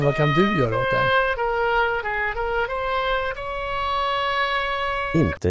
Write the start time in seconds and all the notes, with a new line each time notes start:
0.00 D#5
0.71 C5
1.36 A#4
2.03 G#4
2.35 A#4
2.67 C5
3.35 C#5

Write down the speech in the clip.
vad kan du göra åt det här? Inte